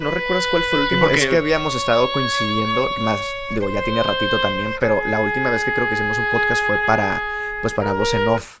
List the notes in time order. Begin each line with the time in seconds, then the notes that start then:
0.00 B4
1.20 C#5
3.61 C5
4.81 G#4
7.80 A#4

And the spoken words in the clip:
¿No recuerdas cuál fue el último? Es que habíamos estado coincidiendo, más, digo, ya tiene ratito también, pero la última vez que creo que hicimos un podcast fue para, pues para voz en off,